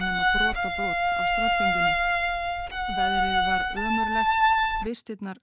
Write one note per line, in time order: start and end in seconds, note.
0.00 0.54 F#5
0.55 2.69 F5
2.70 3.75 F#5
3.75 4.83 A5